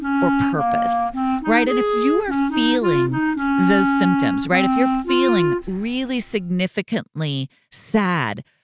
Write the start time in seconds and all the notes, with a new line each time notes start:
0.00 C#4
0.55 A#3
1.12 C4
1.41 D#4
1.66 G#4
2.27 C#4
2.49 D#4
2.80 F4
3.09 D#4
3.35 C#4
4.49 C4
5.04 F4